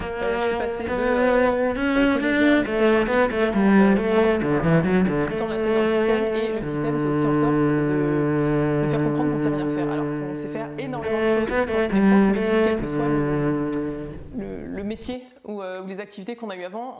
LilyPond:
\new Staff \with { instrumentName = "cello" } { \time 4/4 \tempo 4 = 136 ais2 b2 | cis'4 d'4 a4 b8 a8 | g4 a4 d8 e8 fis8 d8 | a2. d4~ |
d1~ | d1~ | d4 a4 b8 a8 g4 | a4 d2. | }